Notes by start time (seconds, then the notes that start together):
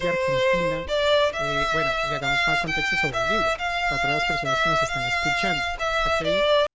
0.00 C5
0.88 D5
1.32 E5
2.21 F5
2.67 G5
3.13 E5
3.58 F5
4.44 E5
4.88 F5
5.79 E5
6.23 D5